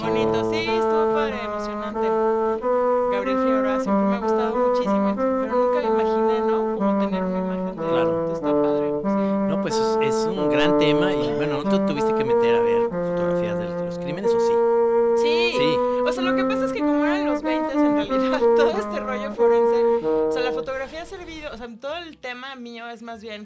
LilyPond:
\new Staff \with { instrumentName = "bassoon" } { \time 4/4 \tempo 4 = 93 a,4 a4 gis4 a4 | b4 c'4 g8 a8 b8 g8 | c'8 b8 a4. g8 fis4 | e4 d4 g4 a4 |
d2 g8 a8 ais4 | f2 ais2 | b4 c'4 d'4 dis'8 d'8 | c'8 ais8 gis4 ais4 dis4 | }